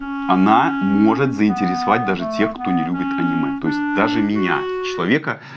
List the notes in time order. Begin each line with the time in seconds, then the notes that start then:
0.00 C#4
1.45 B3
2.17 A3
2.56 B3
2.89 C#4
3.61 D4
4.31 F#4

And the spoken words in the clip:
она может заинтересовать даже тех, кто не любит аниме. То есть даже меня, человека,